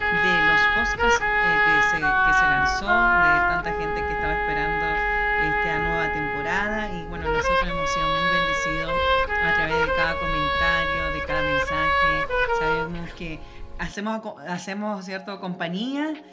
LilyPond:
\new Staff \with { instrumentName = "oboe" } { \time 4/4 \tempo 4 = 149 gis'2~ gis'8 ais'8 gis'4~ | gis'4 fis'2 f'4~ | f'4 gis'2.~ | gis'1~ |
gis'2 ais'8 c''8 cis''4~ | cis''2 c''4 gis'4 | ais'8 c''8 cis''2. | c''4 cis''4. b'8 ais'4 | }